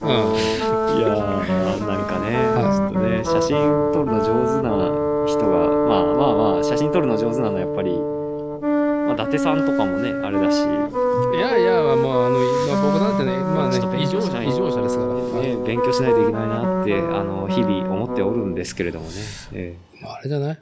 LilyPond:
\new Staff \with { instrumentName = "bassoon" } { \time 4/4 \tempo 4 = 103 a,4 a4 gis8 fis8 gis4 | a8 g8 fis8 e8 d4 a4 | d1~ | d2~ d8. d'4 cis'16~ |
cis'4.~ cis'16 d'4 b4 ais16~ | ais8. b4 g4 fis4~ fis16~ | fis8. b,2~ b,16 b8 ais8 | gis8 fis8 e4 fis4 b,4 | }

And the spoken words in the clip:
うん。いやー、なんかね、はいちょっとね、写真撮るの上手な人が、まあまあまあ、写真撮るの上手なのはやっぱり、まあ、伊達さんとかもね、あれだし、いやいや、まあ、まあ、あの、まあ、僕なんてね、まあね異常者、異常者ですから。はいね、勉強しないといけないなって、あの、日々思っておるんですけれどもね。えまああれじゃない？